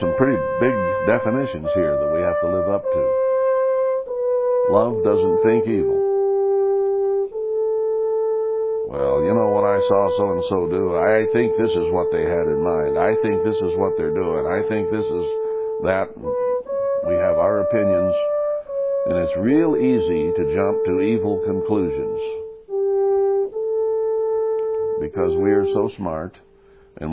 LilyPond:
\new Staff \with { instrumentName = "horn" } { \time 4/4 \tempo 4 = 74 c''2 d''4. c''8~ | c''4 b'4 a'4 g'4~ | g'4 a'2 b'4~ | b'4 a'2.~ |
a'1 | b'8 cis''8 d''2 cis''4 | a'1 | g'4 a'2 g'4 | }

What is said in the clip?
some pretty big definitions here that we have to live up to. Love doesn't think evil. Well, you know what I saw so and so do. I think this is what they had in mind. I think this is what they're doing. I think this is that. We have our opinions, and it's real easy to jump to evil conclusions because we are so smart and